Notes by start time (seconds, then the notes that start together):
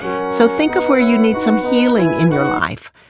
0.00 F#3 C#4 A#4 F#5
0.65 B3 D#4 B4
0.97 C#4 E4
1.32 D#4 F#4
1.61 B3 D#4
1.96 E4 G#5
2.30 D#4 F#4 F#5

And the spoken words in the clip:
So think of where you need some healing in your life.